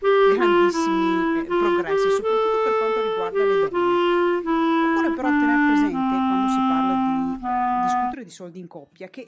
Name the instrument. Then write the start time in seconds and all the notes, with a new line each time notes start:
clarinet
0.02 G4
0.37 F4
0.72 E4
1.46 F4
1.86 G4
2.21 A4
3.32 G4
3.71 F4
4.42 E4
5.21 D4
5.91 C4
7.40 B3